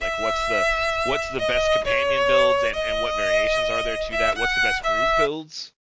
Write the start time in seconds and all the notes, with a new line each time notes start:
0.00 E5
1.38 D#5
1.84 C#5
2.73 D#5
4.12 E5
4.35 F#5
4.83 E5